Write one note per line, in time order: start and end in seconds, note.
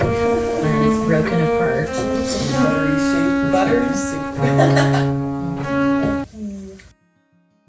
0.01 0.63 A#3
0.63 1.25 A3
1.27 1.86 A#3
1.86 2.49 C4
2.49 4.37 C#4
4.37 5.62 C#3
5.63 6.24 C#4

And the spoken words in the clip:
soup. And it's broken apart. Mm-hmm. Buttery soup or Buttery something. soup. Mm-hmm.